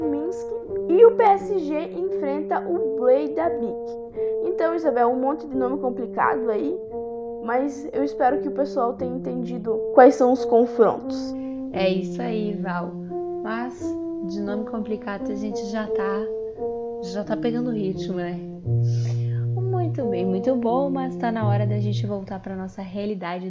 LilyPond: \new Staff \with { instrumentName = "tuba" } { \time 4/4 \tempo 4 = 87 ais4 g4 fis4 g4 | a4 ais4 a4 ais4 | g4 a4 ais4. a8 | g4 f4 a4 ais4 |
c'4 f2 f'4 | e'4 b4 c'8 ais8 a4 | ais4 dis4 f4 ais,4~ | ais,4 ais4 f4 ais,4 | }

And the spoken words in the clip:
Minsk e o PSG enfrenta o Breidablik. Então, Isabel, um monte de nome complicado aí, mas eu espero que o pessoal tenha entendido quais são os confrontos. É isso aí, Val. Mas de nome complicado a gente já tá já tá pegando ritmo, né? Muito bem, muito bom, mas tá na hora da gente voltar para nossa realidade